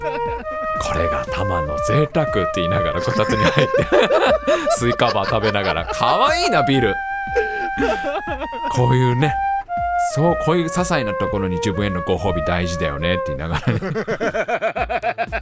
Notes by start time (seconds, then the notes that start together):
0.00 A#4
0.42 D#5
0.83 D5
1.26 C5
1.66 D5
2.12 D#5
2.52 D5
2.92 C5
3.76 D5
5.86 D#5
6.29 F5
6.72 G5
8.16 G#5
8.40 A#5
9.20 G5
9.68 F5
10.09 D#5
10.49 C#5
10.91 C5
11.33 A#4
11.73 C#5
12.17 D#5
12.60 C#5
12.99 C5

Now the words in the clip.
これが玉の贅沢って言いながらこたつに入って。スイカバー食べながら。可愛いなビルこういうねそうこういう些細なところに自分へのご褒美大事だよねって言いながらね。